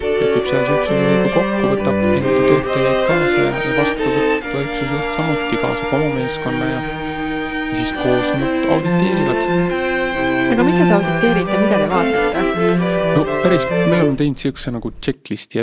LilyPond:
<<
  \new Staff \with { instrumentName = "violin" } { \time 4/4 \tempo 4 = 136 d''1~ | d''4 c''4 dis''4 f''4 | g''4 a''4 f''2~ | f''2 g''2~ |
g''1 | a''2 g''2 | a''4 g''4 d''4 f''4 | e''4 d''4 e''4 d''4 | }
  \new Staff \with { instrumentName = "violin" } { \time 4/4 a'4 b'4 c''2 | b'4 g'4 c''4. ais'8~ | ais'4 a'4 ais'2~ | ais'1~ |
ais'2 d''4 c''4~ | c''1~ | c''2 b'4 a'4 | g'8 a'8 b'4 c''4. b'16 a'16 | }
  \new Staff \with { instrumentName = "viola" } { \time 4/4 fis'4. g'8 a'4 g'4~ | g'8 f'8 dis'4 g'4 f'4 | dis'8 d'8 dis'4 d'2~ | d'2 dis'2~ |
dis'2 d'4 e'4 | f'2. e'4 | f'4 g'2 c'8 d'8 | e'8 f'8 g'2 a'8 f'8 | }
  \new Staff \with { instrumentName = "cello" } { \time 4/4 d'8 cis'8 b4 fis4 g4 | g,4 c4 c'4 d'4 | dis'4 c'4 ais2~ | ais2 dis2~ |
dis4 dis'4 b4 c'4 | f8 g8 a8 f8 c'4 c4 | f4 e8 f8 g4 a8 b8 | c'8 f4 e8 d8 c8 f8 d8 | }
>>